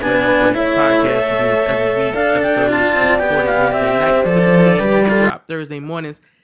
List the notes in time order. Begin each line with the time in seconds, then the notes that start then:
0.00 B3 D4 B4 G#5
0.53 A3 E4 C#5 E5
1.08 A4
2.13 D4 D5 F5
2.42 G5
2.68 F4 A5
2.94 C4
3.18 B3 G4 G5
3.45 F5
3.72 C4 E5
4.01 C5
4.23 F3 A4 D5
4.77 G3 G4 B4
5.08 F4 A4